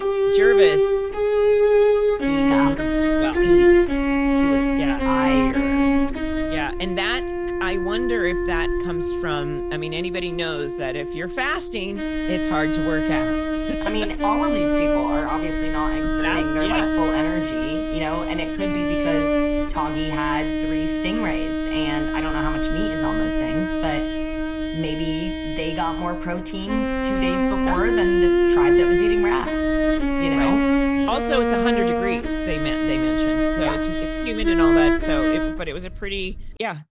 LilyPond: \new Staff \with { instrumentName = "viola" } { \time 4/4 \tempo 4 = 54 g'4 gis'4 cis'8 dis'8 f'8 cis'8~ | cis'8 c'8 cis'8 dis'8 f'2~ | f'2~ f'8. dis'4~ dis'16~ | dis'8. d'4 dis'2~ dis'16~ |
dis'8. d'4 dis'2~ dis'16~ | dis'1 | c'4 f'4. dis'8 cis'4 | ais4 dis'2 e'8 dis'8 | }